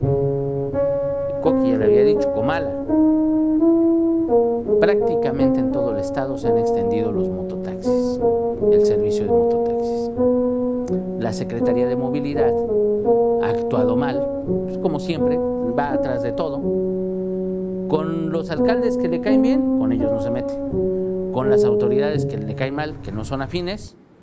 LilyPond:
\new Staff \with { instrumentName = "tuba" } { \time 4/4 \tempo 4 = 84 cis4 cis'4 c'8 gis8 cis'4 | dis'4 e'4 ais8 gis8 ais8 c'8 | cis'4 ais4 fis4 b8 ais8 | gis4 ais4~ ais16 b4 fis8.~ |
fis16 b4 ais8 gis8 ais4 b8 cis'16~ | cis'16 fis4 b4 cis'4 fis8.~ | fis2 b4 c'4 | cis'4 fis4 gis4 cis4 | }